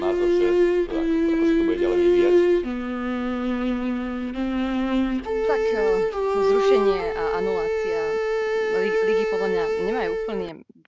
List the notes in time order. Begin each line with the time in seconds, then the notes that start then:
0.00 F4
0.91 E4
1.76 F4
2.63 B3
4.33 C4
5.25 A4
6.11 G4
6.98 A4